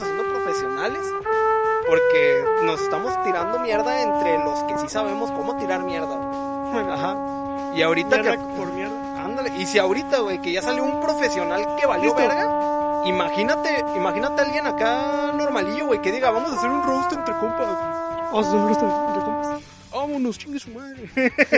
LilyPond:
\new Staff \with { instrumentName = "trombone" } { \time 4/4 \tempo 4 = 98 g'2 a'4 b'4 | a'8 g'8 fis'8 e'8 d'2 | cis'1~ | cis'1~ |
cis'4~ cis'16 d'2~ d'8.~ | d'1~ | d'2~ d'8 e'8 f'4 | e'2 d'2 | }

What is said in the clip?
haciendo profesionales. Porque nos estamos tirando mierda entre los que sí sabemos cómo tirar mierda, güey. Bueno, Ajá. Y ahorita mierda que... por mierda. Ándale, y si ahorita, güey, que ya salió un profesional que valió Listo. verga, imagínate, imagínate a alguien acá normalillo, güey, que diga, vamos a hacer un roast entre compas. Vamos a hacer un roast entre compas. Vámonos, chingue su madre.